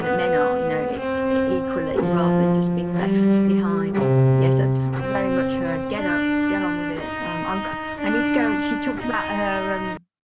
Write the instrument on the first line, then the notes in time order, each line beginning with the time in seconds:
double bass
0.00 B3
0.97 C4
2.00 F3
2.99 G3
3.98 C3
4.99 C4
5.96 D4
6.99 D#4
7.98 D4
8.99 D#4